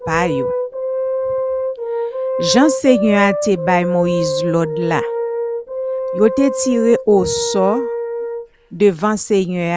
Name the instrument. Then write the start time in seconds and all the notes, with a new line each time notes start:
horn
0.00 B4
0.72 C5
1.77 A#4
2.11 C5
2.84 D5
3.55 C5
4.59 A#4
5.67 C5
7.07 A#4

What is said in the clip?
pa yo. Jan se yon a te bay Moïse lod la. Yo te tire o so devan se yon